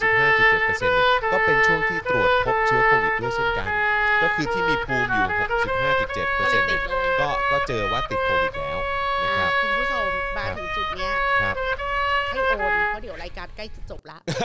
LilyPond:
\new Staff \with { instrumentName = "oboe" } { \time 4/4 \tempo 4 = 148 a'2 b'4 a'4~ | a'4 b'4 a'2 | ais'4 gis'2 ais'4 | gis'8 fis'8 gis'8 ais'8 c''4 cis''4~ |
cis''4 c''4 cis''4 dis''4 | c''4 cis''2.~ | cis''2 dis''4 cis''4~ | cis''8 c''8 cis''4. c''8 gis'4 | }